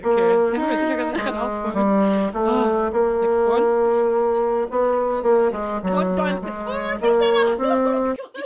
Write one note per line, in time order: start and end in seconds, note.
0.03 0.56 A#3
0.56 1.14 D#4
1.17 1.73 G#3
1.73 2.31 G3
2.33 2.91 A3
2.92 4.67 A#3
4.70 5.22 B3
5.22 5.51 A#3
5.52 5.81 G#3
5.82 6.40 F#3
6.41 7.00 G#3
7.00 7.57 A#3
7.57 8.16 C4